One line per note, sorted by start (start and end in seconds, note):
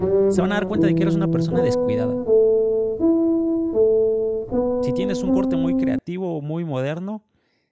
0.00 0.35 G3
0.35 0.73 F#3
0.74 1.49 E3
1.51 2.25 B3
2.25 2.99 A3
2.99 3.73 E4
3.73 4.48 A3
4.51 5.26 B3
5.26 5.99 C4